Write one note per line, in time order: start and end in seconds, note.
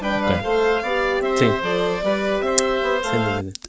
0.00 0.40 G3
0.00 0.40 D4
0.00 0.42 B4
0.00 0.22 G5
0.22 1.21 F5
0.41 0.82 A3
0.41 0.81 A4
0.41 0.82 C5
0.82 1.20 B3
0.82 1.62 G4
0.82 1.22 D5
1.20 1.60 C4
1.20 2.04 C5
1.20 1.61 E5
1.62 2.02 F3
1.62 2.02 A4
1.62 2.41 D5
2.02 2.41 G3
2.02 3.01 G4
2.02 2.44 B4
2.41 2.81 C4
2.41 3.41 C5
2.41 3.01 E5
2.82 3.02 B3
3.01 3.41 A3
3.01 3.41 A4
3.01 3.41 F5